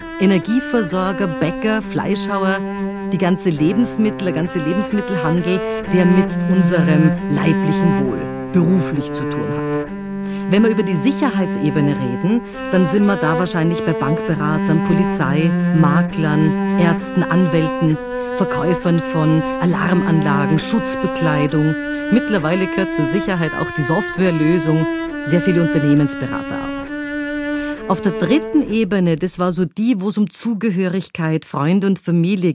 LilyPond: \new Staff \with { instrumentName = "cello" } { \time 4/4 \tempo 4 = 67 e'8 d'8 c'4 g2 | c4 c'8 b8 a8 g8 f4 | g4 c4 d4 g4~ | g2 c'8 b8 a4 |
g4 f4 g4 c'4 | b4 c'4 g4 c'4 | d'4 e'4 f'4 e'4 | d'4 cis'4 d'4 a4 | }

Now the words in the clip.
Energieversorger, Bäcker, Fleischhauer, die ganze Lebensmittel, der ganze Lebensmittelhandel, der mit unserem leiblichen Wohl beruflich zu tun hat. Wenn wir über die Sicherheitsebene reden, dann sind wir da wahrscheinlich bei Bankberatern, Polizei, Maklern, Ärzten, Anwälten, Verkäufern von Alarmanlagen, Schutzbekleidung. Mittlerweile zur Sicherheit auch die Softwarelösung, sehr viele Unternehmensberater auch. Auf der dritten Ebene, das war so die, wo es um Zugehörigkeit, Freunde und Familie